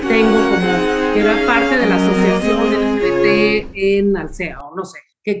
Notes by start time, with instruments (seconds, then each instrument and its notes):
0.00 cello A#3, viola C#4, violin F#4 F#5
0.60 cello C4, viola D#4, violin G#4
1.19 cello C#4, violin F5
1.52 viola C#4
1.78 cello F#3, violin A#4 D#5
2.13 viola C4
2.28 viola A#3
2.40 cello G#3, viola C4, violin G#4
3.00 cello C#3, viola F4, violin C#5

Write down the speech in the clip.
Tengo como que era parte de la asociación LGBT en Alcea, o no sé, que